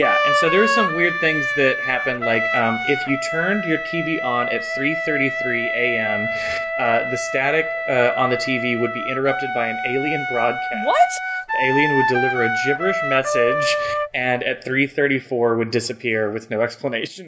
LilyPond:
\new Staff \with { instrumentName = "trumpet" } { \time 4/4 \tempo 4 = 136 d''4 cis''4 d''2~ | d''4 e''4 fis''4 e''4~ | e''1~ | e''1~ |
e''1~ | e''4 fis''2.~ | fis''2 a''4. g''8 | fis''4 e''4 d''2 | }